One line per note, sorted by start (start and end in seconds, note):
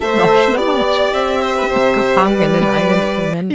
0.00 0.54 A3
0.00 0.54 A4
0.00 0.58 C5
0.00 0.56 E5
0.54 1.10 B3
0.54 3.34 G4
0.54 1.13 D5
0.54 1.41 D5
1.13 1.69 C4
1.13 2.25 E5
1.41 1.55 C5
1.55 1.68 B4
1.68 2.21 C3
1.68 2.23 C5
2.21 3.33 G3
2.21 3.34 B4
2.21 3.34 D5